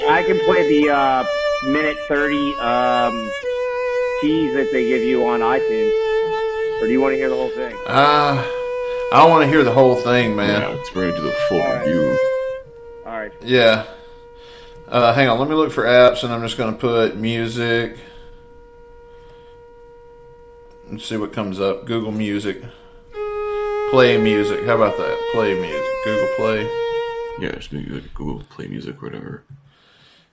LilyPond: \new Staff \with { instrumentName = "violin" } { \time 4/4 \tempo 4 = 70 a'4 d''4. cis''4. | b'4 a'2.~ | a'4 b'2.~ | b'8. d''4 c''4 ais'4~ ais'16~ |
ais'1~ | ais'1~ | ais'2. gis'4~ | gis'4 ais'4 c''4 ais'4 | }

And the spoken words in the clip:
I can play the uh, minute thirty um, keys that they give you on iTunes. Or do you want to hear the whole thing? Uh, I want to hear the whole thing, man. Yeah, it's going to do the full All right. review. All right. Yeah. Uh, hang on, let me look for apps, and I'm just going to put music. Let's see what comes up. Google Music. Play music. How about that? Play music. Google Play. Yeah, just maybe like Google Play Music whatever.